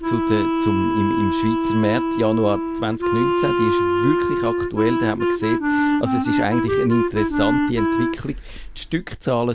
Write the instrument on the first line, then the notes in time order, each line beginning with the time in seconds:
clarinet
0.00 E4
2.99 F4
4.73 E4
5.16 F4
5.39 E4
5.59 D4
6.02 C4
6.23 D4
6.48 E4
6.67 G4
6.88 F4
7.12 E4
7.29 D4
7.72 E4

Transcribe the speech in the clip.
zu der, zum, im, im Schweizer März, Januar 2019. Die ist wirklich aktuell, da hat man gesehen. Also es ist eigentlich eine interessante Entwicklung. Die Stückzahlen